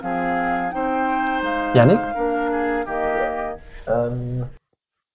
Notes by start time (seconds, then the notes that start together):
0.00 F3 C4 G#4 F5
0.70 C4 D#4 C5 G5
1.41 G#3 F5
2.14 A#3 D4 A#4
2.51 G#4
2.85 D#3 A#3 G4 D#5